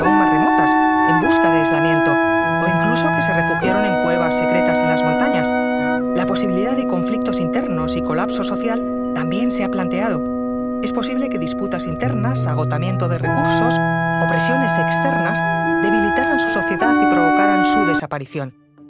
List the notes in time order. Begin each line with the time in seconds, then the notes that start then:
0.00 D#4 F#4 B4 A5
1.22 E4 G#5
2.41 E3
3.61 B3 D#4 F#5
6.00 F#4 D#5
12.02 B2
13.22 E3 E4 G#5
15.63 E4
16.79 D4 F#4 F#5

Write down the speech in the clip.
aún más remotas, en busca de aislamiento, o incluso que se refugiaron en cuevas secretas en las montañas, la posibilidad de conflictos internos y colapso social también se ha planteado. Es posible que disputas internas, agotamiento de recursos o presiones externas debilitaran su sociedad y provocaran su desaparición.